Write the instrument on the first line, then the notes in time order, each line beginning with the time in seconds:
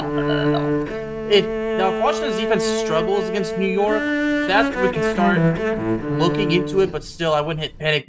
cello
0.00 D3
0.88 A3
3.87 D4
4.51 C#4
4.74 B3
4.94 A3
5.16 G3
5.34 E3
5.56 A3
5.77 A2
6.00 D3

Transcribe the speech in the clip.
no, no, no. If now if Washington's defense struggles against New York, that's where we can start looking into it. But still, I wouldn't hit panic